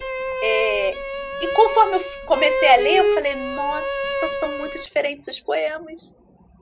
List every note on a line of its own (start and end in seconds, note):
0.00 0.91 C5
0.91 2.30 C#5
2.32 2.76 C5
2.76 3.22 G#4
3.24 4.85 C#5